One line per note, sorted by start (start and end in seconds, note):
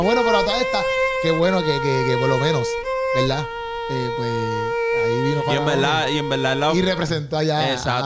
0.02 0.47 A#4
0.47 1.41 C5
1.42 2.83 A#4
2.83 3.28 C5
3.28 7.06 A#4